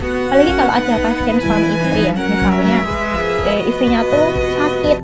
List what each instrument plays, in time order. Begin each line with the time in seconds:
0.00 viola B3, cello B3, violin F#4 F#5
0.35 cello A#3, viola C#4
0.71 cello B3, viola D#4, violin B4
1.40 cello E3, viola E4, violin G#5
1.81 viola D#4
2.14 cello F#3, viola C#4, violin A#4 F#5
2.51 violin E5
2.84 cello G#3, viola G#4, violin B4
3.21 cello A#3
3.56 cello B3, viola F#4, violin D#5